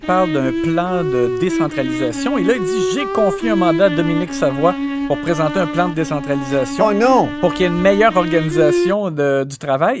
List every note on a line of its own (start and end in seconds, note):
0.03 0.42 D#4
0.42 0.84 E4
0.87 1.48 F#4
1.48 1.69 E4
1.69 2.11 D#4
2.11 2.54 C#4
2.54 2.97 F#4
2.97 3.39 G4
3.40 3.83 E4
3.83 4.25 D4
4.26 5.10 C#4
5.10 5.95 D4
5.96 7.22 C#4
7.22 8.08 D4
8.10 8.50 D#4
8.50 8.93 F4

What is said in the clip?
parle d'un plan de décentralisation. Et là, il dit J'ai confié un mandat à Dominique Savoie pour présenter un plan de décentralisation. Oh non! Pour qu'il y ait une meilleure organisation de- du travail.